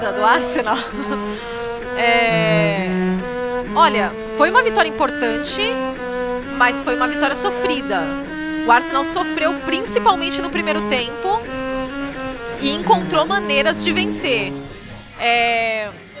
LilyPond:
\new Staff \with { instrumentName = "cello" } { \time 4/4 \tempo 4 = 131 b4. ais8 gis4 ais4 | b4 e4 fis4 b4 | gis4 a2 d'4 | c'4 b4 cis'4 d'4 |
b4 cis'4 dis'4 e'4 | dis'8 cis'8 c'8 gis8 cis'4 gis4 | ais4 c'4 cis'8 c'8 ais8 gis8 | fis8 dis8 gis4 gis,4 cis4 | }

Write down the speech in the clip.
Arsenal. é, Olha, foi uma vitória importante, mas foi uma vitória sofrida. O Arsenal sofreu principalmente no primeiro tempo e encontrou maneiras de vencer. É,